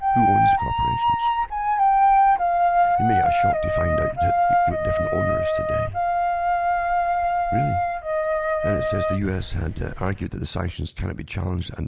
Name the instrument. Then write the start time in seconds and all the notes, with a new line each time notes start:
flute
0.00 G5
0.57 A#5
1.50 G#5
1.78 G5
2.38 F5
2.96 F#5
3.25 F5
3.52 D#5
4.16 F5
4.70 D#5
5.93 F5
8.01 D#5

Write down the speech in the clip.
Who owns the corporations? You may get shocked to find out that you have different owners today. Really? And it says the US had uh, argued that the sanctions cannot be challenged at